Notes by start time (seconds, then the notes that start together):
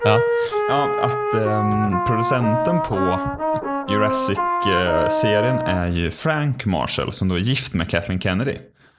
0.00 A#4
0.51 G#4
1.44 F#4
1.91 F4
2.42 D#4
2.93 C#4
3.38 D#4
3.64 C#4
3.85 C4
4.36 F4
4.85 D#4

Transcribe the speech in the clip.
Ja. ja, att ehm, producenten på Jurassic-serien är ju Frank Marshall som då är gift med Kathleen Kennedy.